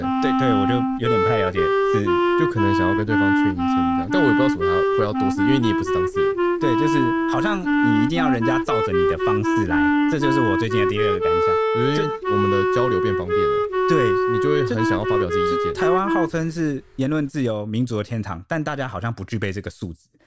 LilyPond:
\new Staff \with { instrumentName = "clarinet" } { \time 4/4 \tempo 4 = 118 c'2 a'4 g'4 | f'4 e'4 d'4 c'4 | d'4 g'4 c'8 d'8 e'8 fis'8 | g'8 f'8 e'2 d'4 |
c'8 e'8 a'8 g'8 fis'8 e'8 d'4 | e'4 fis'8 gis'8 a'2 | fis'2 gis'4 fis'4~ | fis'4 e'8 fis'8 gis'4 fis'8 e'8 | }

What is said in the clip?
对对，我就有点不太了解，是就可能想要跟对方劝一声这样，但我也不知道什么他会要多事，因为你也不是当事人。对，就是好像你一定要人家照着你的方式来，这就是我最近的第二个感想。我觉得我们的交流变方便了。对，你就会很想要发表自己意见。台湾号称是言论自由、民主的天堂，但大家好像不具备这个素质。